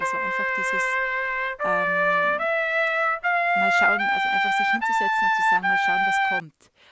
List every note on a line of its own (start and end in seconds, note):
0.00 1.59 C5
1.59 2.39 D5
2.39 3.19 E5
3.23 3.99 F5
3.99 4.79 G5
4.80 5.60 A5
5.62 6.40 G5